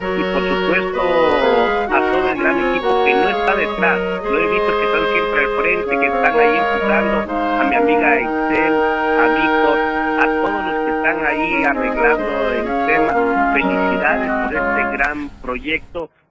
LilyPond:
<<
  \new Staff \with { instrumentName = "flute" } { \time 4/4 \tempo 4 = 128 cis''2 dis''4 f''4 | fis''4 gis''4 fis''4 f''8 dis''8~ | dis''1~ | dis''8 f''2 dis''4 f''8~ |
f''4. g''2~ g''8~ | g''1 | ais''4 dis''2 f''4~ | f''4 dis''2 cis''4 | }
  \new Staff \with { instrumentName = "oboe" } { \time 4/4 ais'2 b'2 | ais'8 c''8 cis''2.~ | cis''4 c''2.~ | c''8 cis''2. c''8~ |
c''8 ais'2.~ ais'8~ | ais'1~ | ais'4 gis'8 ais'8 c''4 cis''4 | f'4 ais'4 gis'8 fis'8 f'4 | }
  \new Staff \with { instrumentName = "clarinet" } { \time 4/4 fis'2. gis'4 | fis'4 f'4 fis'4 gis'4 | ais'4 gis'2.~ | gis'4. ais'2 dis'8~ |
dis'8 d'4 dis'2~ dis'8~ | dis'1~ | dis'2 gis'2 | cis'2 c'4 gis4 | }
  \new Staff \with { instrumentName = "bassoon" } { \time 4/4 fis2 b4 ais8 gis8 | dis'4 cis'8 c'8 ais4 gis4 | fis4 gis2.~ | gis8 cis'8 c'8 ais8 gis8 g4 gis8~ |
gis8 ais4 dis2~ dis8~ | dis1 | dis'8 cis'8 c'8 ais8 gis4 cis'8 dis8 | ais8 gis8 fis4 gis4 cis4 | }
>>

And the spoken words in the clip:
y por supuesto a todo el gran equipo que no está detrás. Lo he visto que están siempre al frente, que están ahí empujando a mi amiga Excel, a Víctor, a todos los que están ahí arreglando el tema. Felicidades por este gran proyecto